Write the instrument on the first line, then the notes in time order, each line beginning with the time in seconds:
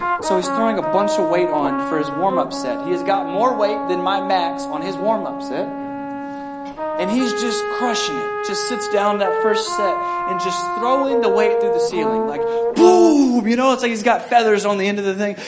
trombone
0.00 F4
0.23 D#4
0.42 C#4
0.80 D#4
1.67 C#4
2.27 C4
2.47 C#4
6.76 D#4
7.18 G#4
9.23 A4
9.65 F4
11.08 A#3
11.94 A3
12.33 A#3
12.74 A3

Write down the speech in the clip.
So he's throwing a bunch of weight on for his warm up set. He has got more weight than my max on his warm up set and he's just crushing it. Just sits down that first set and just throwing the weight through the ceiling. Like, boom! You know, it's like he's got feathers on the end of the thing.